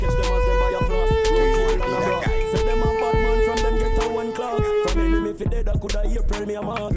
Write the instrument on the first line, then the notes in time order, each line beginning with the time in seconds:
violin
0.00 B4
0.89 A4
1.78 B4
2.26 A4
4.49 G#4
4.94 E4